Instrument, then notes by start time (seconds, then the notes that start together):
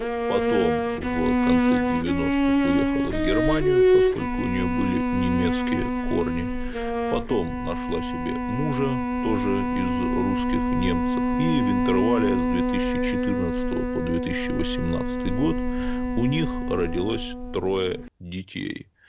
viola
0.00 A#3
1.02 B3
2.06 C#4
3.11 D#4
3.60 F#4
4.18 B3
6.73 A#3
7.28 B3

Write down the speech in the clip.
Потом в конце 90-х уехала в Германию, поскольку у нее были немецкие корни. Потом нашла себе мужа, тоже из русских немцев. И в интервале с 2014 по 2018 год у них родилось трое детей.